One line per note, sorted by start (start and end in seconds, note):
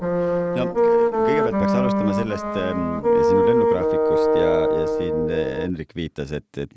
0.00 0.74 F3
0.74 1.10 A#3
1.10 1.48 A3
1.50 2.26 G3
2.27 3.02 G#3
3.02 3.77 A#3
3.77 5.67 D#3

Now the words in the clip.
No kõigepealt peaks alustama sellest ähm, sinu lennugraafikust ja, ja siin Hendrik viitas, et, et